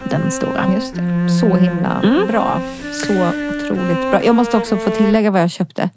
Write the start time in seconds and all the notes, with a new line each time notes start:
0.00 C4
0.93 F3
1.85 C4
2.81 D4
3.75 C4
4.20 A#3
4.67 A3